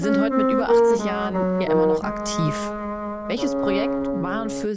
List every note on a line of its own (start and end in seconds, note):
0.00 0.29 C#4
0.29 0.62 C4
0.67 0.97 A#3
0.97 1.30 G#3
1.32 1.65 F#3
1.65 1.98 D#3
2.01 3.35 G#3
3.35 4.65 C#3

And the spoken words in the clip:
sind heute mit über 80 Jahren ja immer noch aktiv. Welches Projekt waren für